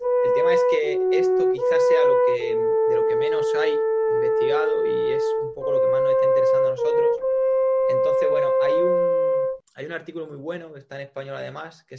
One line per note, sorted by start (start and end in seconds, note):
0.00 0.80 B4
0.83 1.57 F#4
1.57 2.37 B4
2.39 5.59 A4
5.60 6.77 C5
6.77 7.17 A#4
7.20 9.60 C5